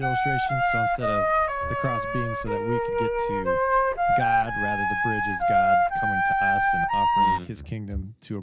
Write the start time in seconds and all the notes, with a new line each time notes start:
0.00 F#5
0.48 F5
1.00 D#5
1.47 C#5
2.46 A#4
3.44 C5
3.97 F5
4.19 G5
4.46 G#5
5.39 F5
5.89 G5
6.88 A#5